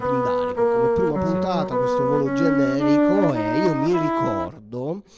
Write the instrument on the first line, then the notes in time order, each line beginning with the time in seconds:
bassoon
0.00 B3
0.56 A#3
1.13 F#3
1.69 B3
2.23 C#4
2.78 D4
3.33 D#4
3.92 E4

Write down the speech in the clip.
pindarico come prima puntata, sì. questo volo generico. E io mi ricordo